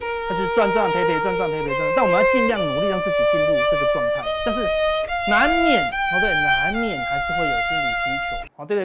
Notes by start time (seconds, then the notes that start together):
0.00 A#4
1.67 C5
2.55 D5
4.22 D#5
5.08 F5
5.91 G5
6.73 F5